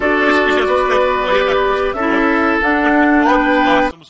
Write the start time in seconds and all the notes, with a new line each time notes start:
0.00 D4 F#4 A4 D5
0.66 B3 B4
1.30 G4
1.92 C#4 A4 E5
1.99 E4
2.62 D4 F#5
3.24 B3 B4 G5